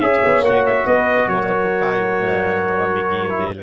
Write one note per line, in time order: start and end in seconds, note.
0.00 0.22 C#4
0.00 0.44 G#4
0.00 0.86 C#5
0.00 0.43 E5
0.24 0.40 B3
0.40 0.83 A#3
0.40 3.29 F#4
0.40 0.65 F#5
0.66 0.87 E5
0.86 1.27 B3
0.86 1.28 B4
0.86 1.28 D#5
1.27 3.50 F#3
1.27 3.52 A#4
1.27 3.51 C#5
3.29 3.50 E4